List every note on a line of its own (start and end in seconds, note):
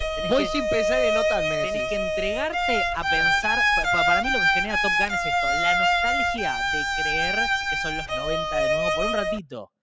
0.00 2.52 D#5
2.52 2.95 F5
3.02 3.42 G5
3.42 3.83 G#5
3.83 4.23 F5
4.23 4.66 G5
4.69 5.09 G#5
5.09 6.37 F5
6.37 8.07 G5
8.08 9.36 D#5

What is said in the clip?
Tenés Voy que, sin pensar en OTAN, me tenés decís. que entregarte a pensar. pa- pa- para mí lo que genera Top Gun es esto: la nostalgia de creer que son los 90 de nuevo por un ratito.